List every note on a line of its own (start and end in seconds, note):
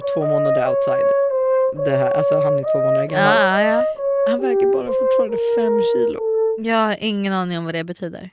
0.00 0.21 C#5
0.21 0.65 D#5
0.65 1.30 C#5
1.30 1.74 C5
1.76 2.63 C#5
2.63 3.07 D#5
3.08 3.51 C#5
3.51 3.95 D#5
3.95 4.38 C#5
4.38 4.82 G4
4.85 5.28 C5
5.28 6.16 A#4
6.17 6.61 A4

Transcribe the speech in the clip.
två månader outside. Det här, alltså han är två månader gammal. Han väger bara fortfarande fem kilo. Jag har ingen aning om vad det betyder.